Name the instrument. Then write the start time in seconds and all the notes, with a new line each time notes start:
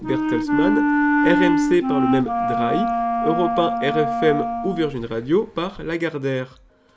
clarinet
0.00 D#4
0.44 D4
1.78 C4
2.23 A#3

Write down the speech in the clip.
Bertelsmann, RMC par le même Drahi, Europe 1, RFM ou Virgin Radio par Lagardère.